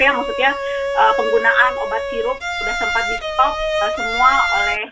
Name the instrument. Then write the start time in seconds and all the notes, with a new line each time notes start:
violin
0.00 C#5
2.40 F5
3.20 D#5
3.96 F5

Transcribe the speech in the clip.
ya maksudnya uh, penggunaan obat sirup sudah sempat di stop uh, semua oleh